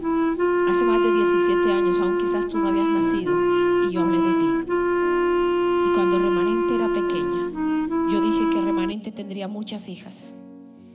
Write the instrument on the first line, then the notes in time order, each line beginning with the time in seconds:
clarinet
0.00 E4
0.36 F4
2.50 E4
3.22 F4
3.91 E4
4.66 F4
7.51 D#4
7.87 E4